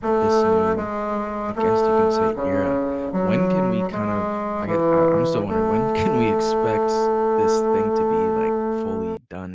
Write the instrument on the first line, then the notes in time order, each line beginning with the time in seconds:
bassoon
0.02 A3
0.75 G#3
1.55 A3
2.35 C#3
3.12 F#3
3.91 G#3
4.66 E3
5.48 A3